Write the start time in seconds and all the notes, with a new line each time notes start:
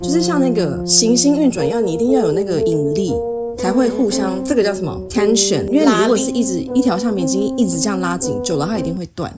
0.00 F3
1.56 A#3
2.07 A3
2.31 G3
2.55 A3
3.07 A#3
3.57 B3
4.10 C4
4.60 F#3
5.15 G3
6.15 C4
6.67 B3
7.16 C4
8.21 B3
8.75 C4